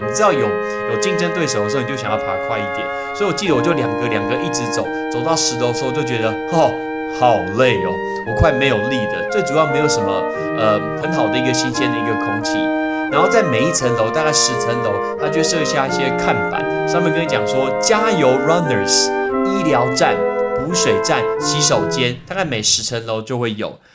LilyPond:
<<
  \new Staff \with { instrumentName = "trumpet" } { \time 4/4 \tempo 4 = 87 dis''2. f''4~ | f''4 gis''2 g''4~ | g''2. ais''4 | gis''4. f''4 dis''4. |
g''4 gis''4 g''4 f''8 dis''8 | d''2 dis''4 f''4 | g''4 f''2 g''4 | e''2 c''4 b'4 | }
  \new Staff \with { instrumentName = "horn" } { \time 4/4 c''2. cis''4~ | cis''4 ais'2.~ | ais'1 | c''2 ais'2~ |
ais'2. c''4 | ais'2. gis'4 | g'4 c''4 ais'8 gis'8 g'4~ | g'8 a'8 b'4 a'4. gis'8 | }
  \new Staff \with { instrumentName = "trombone" } { \time 4/4 gis'1~ | gis'4 f'2 dis'4~ | dis'1~ | dis'2 d'4 g'4 |
dis'4 f'4 dis'4 c'4 | f'2 ais8 c'8 d'4 | dis'2 d'2 | c'4 b4 e'4 f'8 e'8 | }
  \new Staff \with { instrumentName = "tuba" } { \time 4/4 gis2. cis'4~ | cis'4 d'2 dis'4~ | dis'2. g4 | gis2 ais4 dis4 |
dis'4 d'4 dis'4 a4 | ais4 gis4 g4 f4 | dis4 gis4 ais4 b4 | c'4 gis4 a4 d8 e8 | }
>>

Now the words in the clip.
你知道有有竞争对手的时候，你就想要爬快一点。所以我记得我就两格两格一直走，走到十楼的时候就觉得哦，好累哦，我快没有力的。最主要没有什么呃很好的一个新鲜的一个空气。然后在每一层楼，大概十层楼，它就设下一些看板，上面跟你讲说加油，runners，医疗站、补水站、洗手间，大概每十层楼就会有。